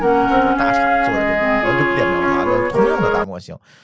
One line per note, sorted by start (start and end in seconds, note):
0.00 0.28 A#3
0.00 1.36 C#4
0.00 0.54 A#4
0.00 0.56 F#5
0.29 0.56 C4
0.56 1.10 C#4
0.56 2.72 G#4
0.56 1.11 F5
1.12 1.61 G#3
1.12 1.63 D#5
1.38 1.62 C4
1.61 2.16 C#3
1.61 2.70 F4
1.61 3.24 C#5
2.18 2.43 C#4
2.43 2.70 B3
2.72 2.98 A#3
2.72 2.98 G4
2.72 3.24 A#4
2.98 3.24 G#3
2.98 3.24 G#4